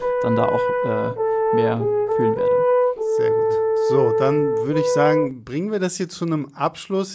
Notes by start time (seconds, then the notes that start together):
0.00 B4
1.16 A4
1.79 G#4
2.07 A4
2.35 B4
2.97 A4
4.70 B4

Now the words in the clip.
dann da auch äh, mehr fühlen werde. Sehr gut. So, dann würde ich sagen, bringen wir das hier zu einem Abschluss.